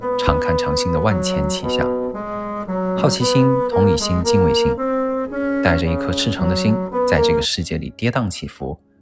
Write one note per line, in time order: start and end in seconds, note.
0.00 1.06 B3
1.08 1.60 F#3
1.60 2.13 B2
2.13 2.66 G#3
2.66 3.19 F#3
3.19 3.70 B3
3.70 3.97 A#3
3.99 4.23 G#3
4.23 4.76 A#3
4.76 5.29 C4
5.30 5.83 C#4
5.83 6.36 C#3
6.38 6.90 F#3
6.90 7.15 B3
7.15 7.42 A#3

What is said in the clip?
常看常新的万千气象。好奇心、同理心、敬畏心，带着一颗赤诚的心，在这个世界里跌宕起伏。